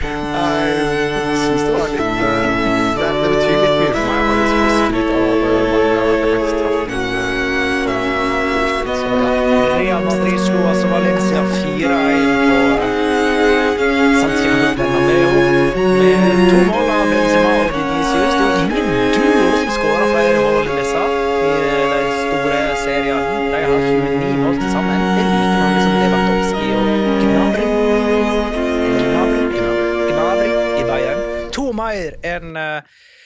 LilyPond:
<<
  \new Staff \with { instrumentName = "violin" } { \time 4/4 \tempo 4 = 61 fis''2 e''4 d''4 | e''4 cis''2 fis''4 | e''4 dis''4 cis''2 | f''4 fis''4 f''8 fis''8 gis''4 |
ais''4 gis''4 fis''4 gis''4~ | gis''4 f''2.~ | f''4 fis''2 dis''4~ | dis''2 d''2 | }
  \new Staff \with { instrumentName = "violin" } { \time 4/4 a'1 | b'4 a'4. gis'8 fis'4~ | fis'1 | gis'2. cis''4~ |
cis''4 c''4 cis''4 gis'4 | c''4 cis''2 gis'4~ | gis'4 ais'2. | gis'4 f'2. | }
  \new Staff \with { instrumentName = "viola" } { \time 4/4 d'2~ d'8 cis'8 fis'4 | e'2. cis'4~ | cis'4 b4 ais2 | cis'4 dis'4 cis'8 dis'8 f'4 |
fis'8 f'8 dis'4 cis'4 dis'4 | gis'2. cis'4~ | cis'2. dis'8 cis'8 | b4 c'4 ais2 | }
  \new Staff \with { instrumentName = "cello" } { \time 4/4 d2 a,4 d4 | gis4 a2 ais4~ | ais4 b4 fis2 | cis'4 c'4 cis'4 cis4 |
fis4 gis4 ais4 c'4 | gis4 cis'2. | cis4 fis2 g4 | gis4 a4 ais2 | }
>>